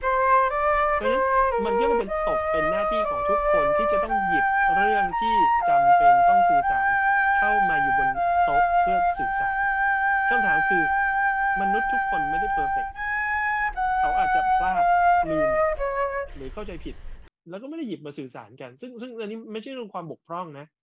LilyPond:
\new Staff \with { instrumentName = "flute" } { \time 4/4 \tempo 4 = 118 c''4 d''4 c''4 ais'4 | dis''2 d''2 | g''2 ais''4 f''4~ | f''4 g''2. |
f''2 g''2~ | g''1~ | g''4. gis''4. fis''4~ | fis''4 f''4 dis''4 cis''4 | }